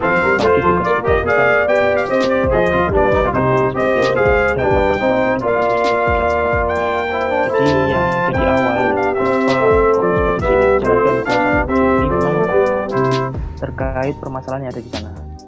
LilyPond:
<<
  \new Staff \with { instrumentName = "trumpet" } { \time 4/4 \tempo 4 = 144 f''4 c''4 d''8 dis''8 f''4 | g''8. f''16 dis''8 d''8 dis''4 d''4 | c''4 dis''4 f''4 g''4~ | g''4 f''2. |
g''2 a''2 | g''4. f''8 e''2 | d''4 e''4 c''4 f''4 | e''4 d''2 c''4 | }
  \new Staff \with { instrumentName = "horn" } { \time 4/4 a'8 ais'8 c''8 a'8 ais'4 d''4~ | d''4 c''2 b'4 | g'4 c''2 b'4 | c''4 d''2.~ |
d''4 c''2.~ | c''4 g'2 a'4~ | a'4 g'4 f'8 e'8 d'4 | g'4 a'4 g'2 | }
  \new Staff \with { instrumentName = "trombone" } { \time 4/4 c'4 f'4. g'8 gis'4 | g'2 gis'8 f'8 d'8 dis'16 f'16 | dis'4 g'4 gis'4 d'4 | dis'4 f'2.~ |
f'4 e'8 d'8 e'4 f'4 | e'4 d'4 c'2~ | c'4 b4 c'4 d'4 | c'4. b16 a16 b4 e'4 | }
  \new Staff \with { instrumentName = "tuba" } { \time 4/4 f8 g8 a8 f8 ais2 | b4 c'4 f4 g4 | c4 c'8 ais8 gis4 g4 | c'4 ais2.~ |
ais2 a8 g8 f4 | c'4 b4 c'4 a4 | f4 g4 a4 b4 | c'4 f4 g4 c4 | }
>>